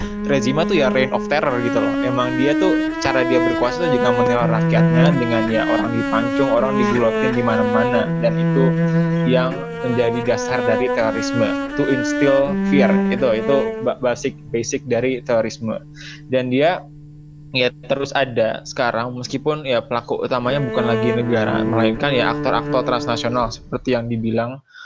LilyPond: \new Staff \with { instrumentName = "cello" } { \time 4/4 \tempo 4 = 82 gis2 cis'4 dis'4 | e'4 b4 e4 e'8 dis'8 | cis'4 gis8 a8 b4 e4~ | e4 ais4 b4 cis'4 |
d'4 g4 a4 d4~ | d1~ | d1 | a4 a,4 d2 | }